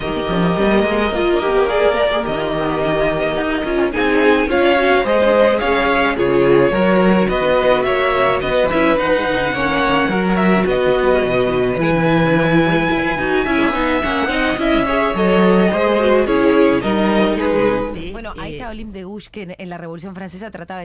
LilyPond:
<<
  \new Staff \with { instrumentName = "violin" } { \time 4/4 \tempo 4 = 107 dis''2. d''4 | dis''2. gis''4 | f''4 dis''4 f''4 cis''4~ | cis''4 dis''4 e''4 dis''8 e''8 |
fis''2~ fis''8 e''8 dis''4~ | dis''4 gis''2.~ | gis''4 fis''4 e''4 dis''4~ | dis''4 cis''4 dis''4 b'4 | }
  \new Staff \with { instrumentName = "violin" } { \time 4/4 ais'1~ | ais'2. gis'4 | cis''4 c''4 cis''4 gis'4 | ais'4 b'4 cis''4 b'4~ |
b'4 cis''4 ais'4 b'4~ | b'1 | e''4. dis''4 cis''4. | c''4 gis'4 ais'4 gis'4 | }
  \new Staff \with { instrumentName = "viola" } { \time 4/4 g'2 f'8 g'8 gis'8 ais'16 gis'16 | g'2~ g'8 f'8 dis'4 | f'8 fis'8 gis'2 f'4 | fis'2.~ fis'8 e'8 |
dis'4 cis'4 fis'2~ | fis'4 e'2~ e'8 fis'8 | e'8 dis'8 cis'8 dis'8 e'8 gis'8 a'4 | gis'8 fis'8 e'4 dis'2 | }
  \new Staff \with { instrumentName = "cello" } { \time 4/4 dis8 f8 g8 gis8 ais2 | dis2 dis'8 cis'8 c'4 | cis'4 gis4 cis'4 cis4 | fis4 b4 ais4 b8 cis'8 |
dis'4 ais4 fis4 b4 | b,4 e2 e'8 dis'8 | cis'8 b8 ais8 c'8 cis'4 fis4 | gis4 cis'4 g4 gis4 | }
>>